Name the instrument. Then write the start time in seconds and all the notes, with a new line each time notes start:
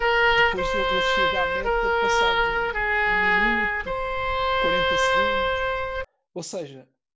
oboe
0.00 A#4
0.57 C5
1.64 A#4
2.73 G#4
3.85 C5